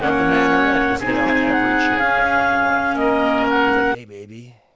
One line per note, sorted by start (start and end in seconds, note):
0.00 1.00 A#3
0.00 0.99 C#4
0.00 0.99 C#5
0.00 0.98 F#5
0.99 1.97 C4
0.99 2.01 D#4
0.99 2.96 G#4
0.99 1.50 G#5
1.51 1.99 F#5
1.97 2.94 C#4
1.97 3.95 C#4
1.97 2.97 F5
2.94 3.93 A#3
2.94 3.95 A#4
2.94 3.46 D#5
3.49 3.95 F#5